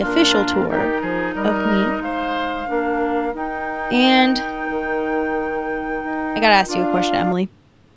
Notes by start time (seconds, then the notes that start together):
0.00 A#2 D4 F4 A#4
0.67 D#3 D#4 G4
1.01 F3 G#4
1.34 G3 A#4 D#5
1.99 G#3 C5 F5
2.66 A#3 D4 A#4
3.33 D#4 G5
4.70 D#3
6.04 D#4
6.65 D4 F4 F5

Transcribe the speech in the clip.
official tour of me. And I gotta ask you a question, Emily.